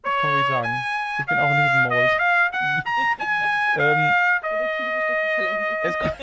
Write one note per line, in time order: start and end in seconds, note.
0.03 0.62 C#5
0.62 1.25 G#5
1.27 1.89 F5
1.89 2.18 D#5
2.18 2.50 F5
2.52 2.83 F#5
2.85 3.16 A#5
3.19 3.78 G#5
3.78 4.42 F5
4.42 6.14 D#5